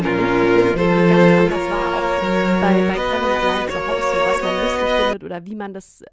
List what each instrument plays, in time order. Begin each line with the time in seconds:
0.00 cello A#2, viola C#4, violin F4 A#4
0.74 cello F3, viola F4, violin A4 C5
1.49 cello A#3, violin A#4 C#5
2.21 cello F#3, viola F#4
2.94 cello B3, violin B4 D#5
3.68 cello A#3, violin C#5
4.39 cello B3, violin D#5
4.79 violin B4